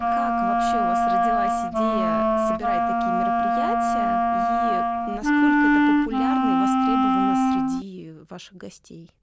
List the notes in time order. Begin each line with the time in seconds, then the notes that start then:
0.00 A#3
1.72 A3
2.60 A#3
5.21 D4
6.09 C4